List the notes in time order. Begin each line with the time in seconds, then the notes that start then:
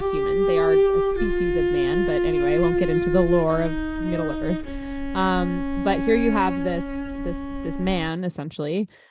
0.00 G4
1.15 F4
3.48 D#4
4.64 C#4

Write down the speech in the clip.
human. They are a species of man but anyway i won't get into the lore of middle earth. Um but here you have this this this man essentially